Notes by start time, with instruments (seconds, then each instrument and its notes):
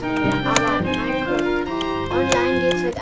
0.00 tuba D#4, viola D#4, oboe A#4 G5
0.20 tuba D4
0.41 tuba C4, viola D4, oboe D5
0.64 tuba B3
0.82 tuba C4, viola D#4, oboe C5 G#5
1.07 oboe G5
1.25 tuba D4, viola F4, oboe F5
1.44 oboe A#4
1.65 tuba E4, viola G4, oboe C5 A#5
2.10 tuba F4, viola F4, oboe G#5
2.50 tuba F3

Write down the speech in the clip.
von mir. Aber in Minecraft Online geht es halt